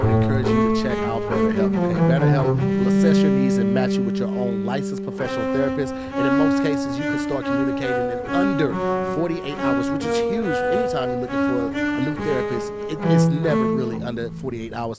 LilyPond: \new Staff \with { instrumentName = "double bass" } { \time 4/4 \tempo 4 = 138 a,4 a4 gis4 a8 g8 | f8 e8 d8 c8 g2~ | g1 | c'2 cis'2 |
d'4 cis'4 b4 cis'4 | fis2 cis'4 ais4 | b2 cis'4 d'4 | gis2 e4 a4 | }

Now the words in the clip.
would encourage you to check out BetterHelp. Okay, BetterHelp will assess your needs and match you with your own licensed professional therapist. And in most cases, you can start communicating in under 48 hours, which is huge. Anytime you're looking for a new therapist, it, it's never really under 48 hours.